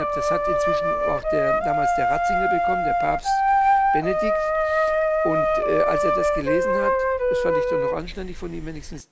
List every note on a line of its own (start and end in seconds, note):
0.00 1.20 D5
1.22 1.60 D#5
1.60 3.20 F5
3.23 4.02 G5
4.02 5.61 D#5
5.61 6.41 D5
6.45 7.18 C5
7.18 7.98 B4